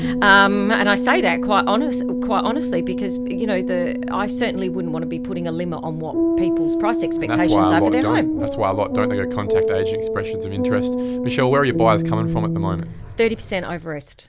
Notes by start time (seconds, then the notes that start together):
0.00 B3
6.13 E4
7.23 D#4
8.36 C#4
8.90 B3
9.45 A3
10.56 B3
11.71 E3